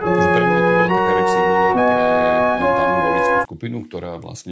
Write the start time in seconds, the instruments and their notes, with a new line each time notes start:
0.00 tuba F3, trombone G#4, horn C#5, trumpet G#5
0.46 horn B4
0.88 tuba F#3, trombone F#4, horn A#4, trumpet A#5
1.73 tuba B3, horn D#5, trumpet G#5
2.59 tuba C#4, trombone F4, horn C#5
3.01 horn B4